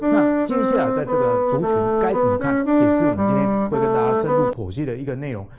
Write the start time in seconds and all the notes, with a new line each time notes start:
0.00 D4
0.48 C4
1.06 B3
1.61 A3
2.11 B3
2.38 C#4
2.65 D4
3.16 G3
3.71 A3
4.25 B3